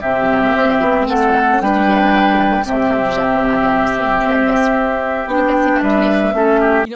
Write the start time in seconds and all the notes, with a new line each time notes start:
0.00 C3 C4 G4 E5
0.55 C4
0.80 B3
1.08 A3 A4 F#5
1.60 G3 D4 B4 G5
2.64 C3 C4 G4 E5
4.24 C4
5.27 B3 D4 G5
5.81 G3 B4 E5
6.32 A3 C#4 A4
6.60 G4